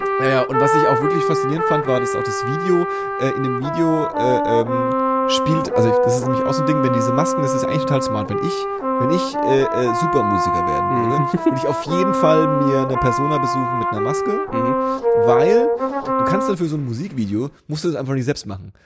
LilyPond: \new Staff \with { instrumentName = "trombone" } { \time 4/4 \tempo 4 = 116 g'4 a'4 g'4 a'8 g'8~ | g'2. e'4 | d'4 c'2 b4 | c'1 |
g'4 c'4 d'8 e'8 f'4~ | f'2 e'4 c'4~ | c'4 f'2 g'4 | c'4 ais4. c'16 cis'16 c'4 | }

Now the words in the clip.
Ja, ja, und was ich auch wirklich faszinierend fand, war, dass auch das Video, äh, in dem Video äh, ähm, spielt, also ich, das ist nämlich auch so ein Ding, wenn diese Masken, das ist eigentlich total smart. Wenn ich, wenn ich äh, äh, Supermusiker werden würde, würde ich auf jeden Fall mir eine Persona besuchen mit einer Maske, weil du kannst dann für so ein Musikvideo, musst du das einfach nicht selbst machen.